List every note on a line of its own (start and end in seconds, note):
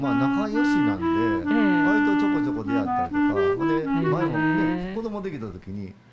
0.00 0.48 C#4
0.51 0.97 D4
0.97 1.42 E4
1.42 2.61 D4
2.63 2.83 C#4
2.83 3.06 B3
3.10 3.33 D4
3.33 3.56 G4
3.56 3.80 E4
3.81 4.02 C#4
4.02 4.13 F#4
4.17 4.29 E4
4.29 4.77 D#4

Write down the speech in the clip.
まあ、仲良しなんで、ええ。割とちょこちょこ出会ったりとかほんでええ前もね子供できた時に